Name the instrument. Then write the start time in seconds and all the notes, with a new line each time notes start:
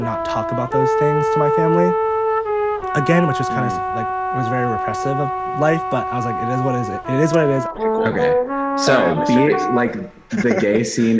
trombone
0.00 E4
0.71 A4
2.44 G#4
2.81 F#4
7.04 E4
7.76 A3
8.15 B3
8.45 C#4
9.13 D4
9.51 F#4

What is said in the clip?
not talk about those things to my family. Again, which was kind of like it was very repressive of life, but I was like, it is what it is. It is what it is. Okay, cool. Okay. So Uh, be it like the gay scene